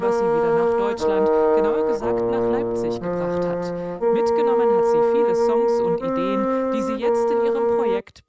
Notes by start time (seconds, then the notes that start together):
0.00 A#3
0.98 D#3
2.00 A#2
3.00 F3
3.99 A#3
5.99 C4
7.00 A#3